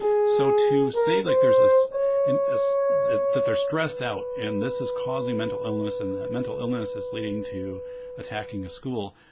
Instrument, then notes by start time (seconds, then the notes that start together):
horn
0.00 G#4
0.93 A#4
1.25 C5
1.91 C#5
3.77 B4